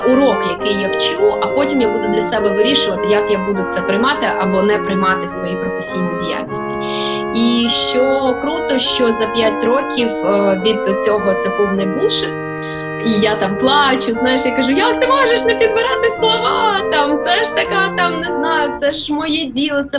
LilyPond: <<
  \new Staff \with { instrumentName = "trumpet" } { \time 4/4 \tempo 4 = 102 d''4 dis''4 f''2 | dis''4 c''4 ais'4 c''4 | cis''4 dis''2 cis''4~ | cis''4 f''4 fis''4 gis''4~ |
gis''4 fis''4. dis''8 d''4 | dis''1 | f''4 g''2 f''4~ | f''8 dis''8 d''4 c''4 ais'4 | }
  \new Staff \with { instrumentName = "horn" } { \time 4/4 ais'8 a'8 g'4 c''4 f'4 | ais'4 gis'4 f'8 g'8 gis'4~ | gis'4 ais'4 gis'8 dis'8 f'4~ | f'4 gis'4 ais'4 gis'8 ais'8 |
b'8 ais'4. c''4 ais'4~ | ais'1~ | ais'2 c''4. a'8 | ais'8 c''4 ais'4 a'8 f'4 | }
  \new Staff \with { instrumentName = "trombone" } { \time 4/4 g'8 f'8 dis'2 d'4 | dis'2 cis'4 dis'4 | cis'2 c'4 gis4~ | gis4 cis'4. dis'8 f'4~ |
f'4 dis'4 c'4 f'4 | g'1 | d'4 dis'2 f'8 dis'8 | d'8 c'8 d'16 dis'16 d'16 dis'16 f'8 c'8 d'4 | }
  \new Staff \with { instrumentName = "tuba" } { \time 4/4 g4 c'8 ais8 gis8 g8 gis8 f8 | g4 gis4 ais4 gis8 fis8 | f4 fis4 gis4 cis4~ | cis4 cis'8 b8 ais4 cis'4 |
d'4 dis'4 a4 ais4 | dis2. g4 | ais4 dis'8 d'8 c'8 ais8 a8 f8 | g8 a8 ais4 f4 ais4 | }
>>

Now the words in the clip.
урок, який я вчу, а потім я буду для себе вирішувати, як я буду це приймати або не приймати в своїй професійній діяльності. І що круто, що за 5 років е, від цього це повний булшит. І я там плачу, знаєш, я кажу, як ти можеш не підбирати слова? Там Це ж така, там не знаю, це ж моє діло, це